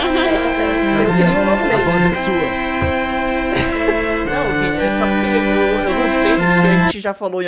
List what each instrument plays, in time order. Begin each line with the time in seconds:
0.00 cello C4 E4, viola C5, trumpet G5
0.28 cello A#3
0.55 cello A3
0.82 cello G3
1.06 cello F3 F4, trumpet A5
1.33 cello G3
1.61 cello A3
1.87 cello F3
2.14 cello C4 E4, trumpet G5
3.71 cello A3, trumpet E5
4.24 cello D3 D4, trumpet F#5
4.79 cello G3, viola B4, trumpet G5
5.85 cello C4 E4, viola C5
6.37 cello F3 F4, trumpet A5
6.66 cello E4